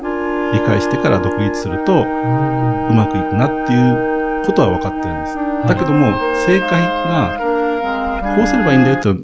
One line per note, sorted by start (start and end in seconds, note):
0.00 1.65 D4
0.00 1.65 F4
0.00 5.75 A#4
0.00 1.63 G#5
1.63 3.30 D#4
1.63 7.40 D#4
1.63 6.56 G5
3.31 4.94 D#3
4.94 5.34 D#4
5.34 5.75 D4
5.75 6.17 C4
5.75 7.39 C5
6.18 6.58 A#3
6.58 7.40 G#3
6.58 9.03 F5
7.39 7.82 A#3
7.39 7.80 D4
7.39 8.21 A#4
7.80 8.20 G#3
7.80 8.21 C4
8.20 8.61 G3
8.20 9.03 D4
8.20 9.03 G#4
8.62 9.03 F3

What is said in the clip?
理解してから独立すると、うまくいくなっていうことは分かってるんです。はいだけども、正解が、こうすればいいんだよって